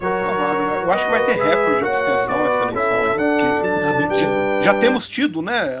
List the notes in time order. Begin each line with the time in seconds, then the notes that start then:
0.00 F#3 F#4 A#4 C#5
0.90 B3 B4 D#5
1.12 A#3
1.34 G#3 G#4 E5
1.80 A#3 F#4 C#5 F#5
2.27 B3 B4 D5
2.72 C#4 E4 A4 E5
3.17 D4 F#5
3.61 F#3 A5
4.08 G3 B4 G5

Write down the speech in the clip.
É provável. Eu acho que vai ter recorde de abstenção essa eleição aí. Que É possível. já temos tido, né?